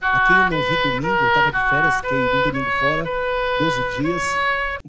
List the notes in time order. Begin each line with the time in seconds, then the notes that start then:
0.01 F#4
0.50 B4
1.02 A#4
1.52 F#4
2.03 B4
2.53 C#5
3.04 B4
4.03 C#5